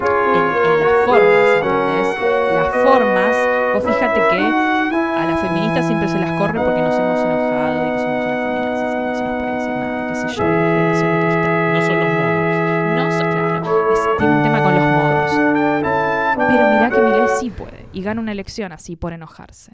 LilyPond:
<<
  \new Staff \with { instrumentName = "trumpet" } { \time 4/4 \tempo 4 = 110 cis''2 f''4 fis''4~ | fis''4 dis''2 e''4 | fis''4 gis''2. | fis''1~ |
fis''2. e''4~ | e''1~ | e''4 cis''4 fis''2~ | fis''8 g''8 a''4 g''4 fis''4 | }
  \new Staff \with { instrumentName = "horn" } { \time 4/4 gis'4 ais'4 b'4 ais'4 | cis''4 b'2~ b'8 ais'8 | b'1~ | b'1~ |
b'1~ | b'1~ | b'4 a'2.~ | a'2 d''4 cis''4 | }
  \new Staff \with { instrumentName = "trombone" } { \time 4/4 f'4. fis'8 gis'4 cis'4 | fis'2. e'4 | fis'4 e'2. | dis'1~ |
dis'2. gis'4~ | gis'1~ | gis'4 e'4 d'2~ | d'4 e'4 d'4 fis'4 | }
  \new Staff \with { instrumentName = "tuba" } { \time 4/4 cis'8 c'8 ais4 gis4 fis4 | ais4 b2 cis'4 | dis'4 e'4 e2 | b1~ |
b2. e4~ | e1~ | e4 a4 d2 | d'4 cis'4 b4 a4 | }
>>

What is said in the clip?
en, en las formas, ¿entendés? Las formas, vos fíjate que a las feministas siempre se las corre porque nos hemos enojado y que somos unas feminazis y no se nos puede decir nada y qué sé yo, y la generación de cristal. No son los modos. No, so- claro, es- tiene un tema con los modos. Pero mirá que Milei sí puede y gana una elección así por enojarse.